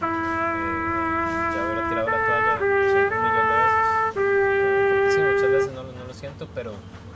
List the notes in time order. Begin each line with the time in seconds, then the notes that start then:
0.01 E4
2.06 A4
2.60 G4
3.10 A4
4.16 G4